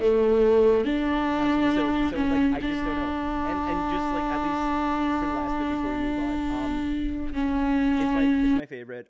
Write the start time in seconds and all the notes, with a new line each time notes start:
0.00 A3
0.85 D4
2.14 C#4
2.61 D4
7.33 C#4